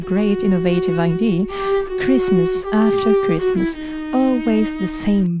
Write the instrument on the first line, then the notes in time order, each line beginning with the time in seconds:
viola
0.02 F#4
1.48 G4
1.88 F#4
2.63 G4
3.38 F#4
3.55 E4
3.74 D#4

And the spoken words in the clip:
great innovative idea. Christmas after Christmas, always the same